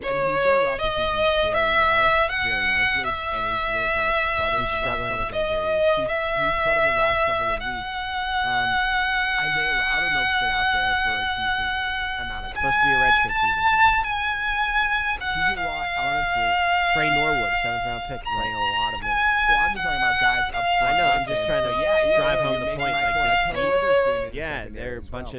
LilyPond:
\new Staff \with { instrumentName = "violin" } { \time 4/4 \tempo 4 = 79 cis''4 dis''4 e''4 fis''4 | e''2. dis''4 | e''2 fis''2~ | fis''1~ |
fis''8 gis''4 a''4 gis''4. | fis''8 f''2.~ f''8 | ais''4 gis''4 fis''4 f''4 | dis''2 f''4 cis''4 | }